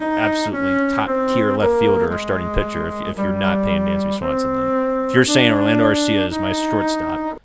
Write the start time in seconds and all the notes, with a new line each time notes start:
0.00 D#4
0.52 C#4
1.06 C4
1.60 A#3
2.08 G#3
3.16 G3
4.20 C4
5.26 D4
6.30 D#4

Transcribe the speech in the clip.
absolutely top tier left fielder or starting pitcher if if you're not paying Dansby Swanson. Then if you're saying Orlando Arcia is my shortstop,